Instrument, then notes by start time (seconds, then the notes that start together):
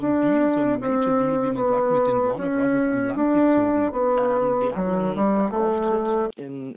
bassoon
0.00 D4
0.80 C4
1.55 B3
2.37 C#4
3.15 D4
3.92 B3
4.75 F#3
5.15 G3
5.50 A3